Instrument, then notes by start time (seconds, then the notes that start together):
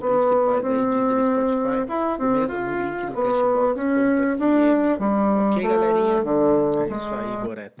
bassoon
0.00 B3
0.62 C4
1.88 E4
2.18 C4
2.48 F4
3.14 B3
3.75 C#4
4.38 D4
4.99 G3
5.62 A3
6.24 D3
6.89 G#3